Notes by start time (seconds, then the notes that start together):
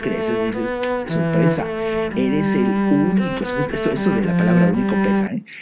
0.00 A3
0.53 B3
1.08 E3
1.58 A3
2.12 G3
3.18 C4
3.43 B3
3.71 A3
3.96 G3
4.24 F3
4.74 G3